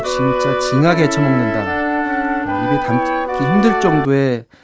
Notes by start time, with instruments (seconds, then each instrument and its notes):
0.00 bassoon B3, clarinet F#4, oboe B4, flute D5
0.81 bassoon C#4, clarinet E4, oboe A4, flute E5
1.64 bassoon D4, clarinet D4, flute F#5
2.04 bassoon C#4
2.45 bassoon B3, oboe B4, flute G5
2.85 clarinet E4, oboe C#5
3.26 clarinet F#4, oboe D5, flute F#5
3.68 bassoon A3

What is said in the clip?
진짜 징하게 헤쳐먹는다. 어, 입에 담 듣기 힘들 정도의